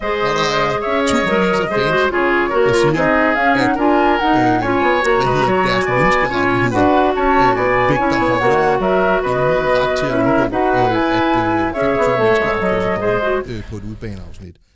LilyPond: <<
  \new Staff \with { instrumentName = "flute" } { \time 4/4 \tempo 4 = 143 dis''2 e''8 dis''4.~ | dis''4 cis''2 dis''4 | f''8 fis''8 gis''4 fis''4 gis''4 | ais''4. gis''2~ gis''8 |
fis''4 a''4 gis''2 | fis''4 e''4 dis''2 | e''4 fis''4 gis''2 | e''2 dis''2 | }
  \new Staff \with { instrumentName = "oboe" } { \time 4/4 c''2 cis''2 | c''4 gis'4 ais'4 gis'4~ | gis'4 ais'2 cis''4~ | cis''8 b'8 cis''4 d''4 cis''4 |
b'4 cis''4 d''4 cis''4~ | cis''4 ais'4 b'2~ | b'8 ais'8 b'2. | cis''2. c''4 | }
  \new Staff \with { instrumentName = "clarinet" } { \time 4/4 gis'2. ais'4 | gis'8 fis'8 f'4 fis'8 f'8 dis'4 | cis'8 dis'8 f'4 dis'4 f'4 | fis'2. f'4 |
fis'2. e'4 | fis'1 | e'4 fis'4 e'2 | gis'4 a'2 gis'8 fis'8 | }
  \new Staff \with { instrumentName = "bassoon" } { \time 4/4 gis2 cis'4 fis4 | gis4 cis4 ais4 c'4 | cis'4 d'4 dis'4 cis'8 b8 | ais8 gis8 fis4 b4 cis'4 |
d'4 cis'4 b4 cis'8 b8 | ais4 fis4 b2 | cis'4 dis'4 e'2 | cis'8 b8 a8 gis8 fis4 gis4 | }
>>